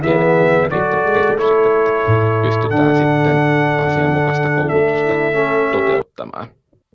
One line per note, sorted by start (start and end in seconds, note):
0.00 0.67 E3
0.00 0.69 B3
0.00 0.68 G#4
0.00 0.68 E5
0.70 1.04 F#3
0.70 1.36 F#4
0.70 5.03 A4
0.70 1.37 D5
1.04 1.37 G#3
1.37 2.03 A3
1.37 2.69 E4
1.37 2.70 C#5
2.06 2.70 A2
2.69 4.70 D3
2.69 5.33 D4
2.69 4.68 F#5
4.68 6.02 A3
4.68 6.01 E5
5.03 5.34 E4
5.33 5.99 C#4
5.33 5.67 A4
5.70 6.02 G4